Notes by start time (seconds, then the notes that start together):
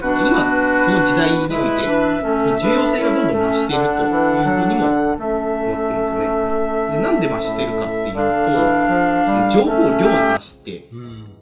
0.00 B2 D4 F#4 B4
1.48 G#3 E4 B4 E5
1.83 E3 D4
2.20 A3 C#4 A4
2.59 B3 D4
2.96 C#4 E4
3.31 A3 C#4
3.67 D3 D4 F#5
4.10 E3
4.44 F#3
4.79 D3
5.18 A3 C#4 E5
7.43 A2
8.12 D3 D4 F5
8.53 E3
8.88 F3
9.26 G3
9.64 A3 C#4 E5
10.03 G4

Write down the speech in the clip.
今、この時代において、その重要性がどんどん増しているというふうにも思ってるんですよね。はで、なんで増してるかっていうと、その情報量の話ってうん。